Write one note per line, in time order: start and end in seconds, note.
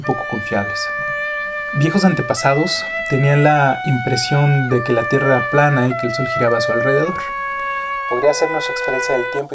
0.03 2.36 D5
2.36 3.53 E5
3.55 4.69 F#5
4.69 5.87 D5
5.89 6.47 E5
6.47 7.05 D5
7.05 8.22 C#5
8.22 9.39 B4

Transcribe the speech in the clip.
poco confiables viejos antepasados tenían la impresión de que la Tierra era plana y que el Sol giraba a su alrededor. ¿Podría ser nuestra experiencia del tiempo